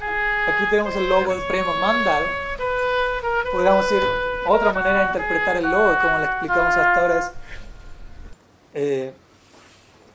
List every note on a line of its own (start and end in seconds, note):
0.00 0.84 G#4
0.84 1.27 C5
1.28 2.58 C#5
2.58 3.22 B4
3.22 3.44 A#4
3.44 4.51 B4
4.51 4.73 A#4
4.73 5.16 F#4
5.17 5.61 G#4
5.62 6.47 F#4
6.47 7.33 F4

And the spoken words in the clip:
aquí tenemos el logo del Prema Mandal. Podríamos decir, otra manera de interpretar el logo, como lo explicamos hasta ahora, es eh,